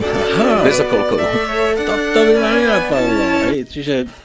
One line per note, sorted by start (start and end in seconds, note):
0.00 0.27 D4
0.00 1.18 F#4
0.00 0.57 A4
0.00 1.17 D5
0.27 0.56 C#4
0.58 1.18 B3
0.58 0.88 B4
0.88 1.46 D5
1.17 1.78 A3
1.17 2.35 A4
1.17 1.75 E5
1.46 1.75 C#5
1.75 2.34 D4
1.75 2.94 D5
1.75 2.34 F#5
2.34 2.64 C#4
2.34 2.94 B4
2.34 2.91 G#5
2.64 2.93 B3
2.91 3.55 E4
2.91 3.53 C#5
2.91 3.50 A5
2.98 3.55 C#4